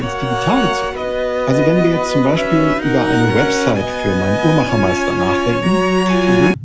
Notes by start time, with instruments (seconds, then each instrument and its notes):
0.00 cello A#3, viola F#4, violin C#5 F#5
0.93 cello B3, violin B4 D#5
2.35 cello C#4, violin E5
2.77 cello D#4, violin A#4 F#5
3.30 cello C#4
3.74 cello B3, violin D#5 G#5
4.67 cello C#4, viola F4, violin C#5
5.62 cello F#3, viola F#4, violin A#5
6.08 viola F4, violin G#5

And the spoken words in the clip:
ins Digitale zu bringen. Also wenn wir jetzt zum Beispiel über eine Website für meinen Uhrmachermeister nachdenken, mhm.